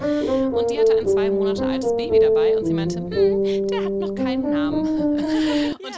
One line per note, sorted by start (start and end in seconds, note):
0.00 0.24 D4
0.27 0.52 C4
0.52 0.75 A#3
0.75 1.01 A3
1.05 1.57 G3
1.57 1.82 C4
1.82 2.08 A#3
2.09 2.61 A3
2.62 2.85 E3
2.85 3.11 F3
3.14 4.17 G3
4.17 4.43 C4
4.43 4.69 D4
4.72 4.97 D#4
4.97 5.22 D4
5.22 5.46 D#4
5.46 5.72 D4